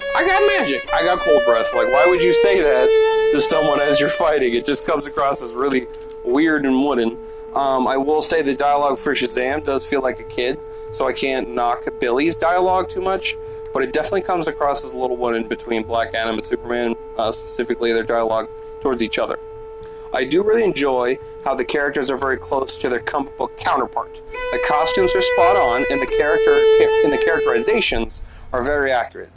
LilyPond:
\new Staff \with { instrumentName = "violin" } { \time 4/4 \tempo 4 = 69 cis''4 d''4 c''8 ais'8 a'4 | d''4 a'2.~ | a'1~ | a'1~ |
a'1~ | a'1~ | a'1 | b'2 a'2 | }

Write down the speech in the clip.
I got magic, I got cold breath. Like, why would you say that to someone as you're fighting? It just comes across as really weird and wooden. Um, I will say the dialogue for Shazam does feel like a kid, so I can't knock Billy's dialogue too much but it definitely comes across as a little in between Black Adam and Superman, uh, specifically their dialogue towards each other. I do really enjoy how the characters are very close to their comic book counterparts. The costumes are spot on, and the character and the characterizations are very accurate.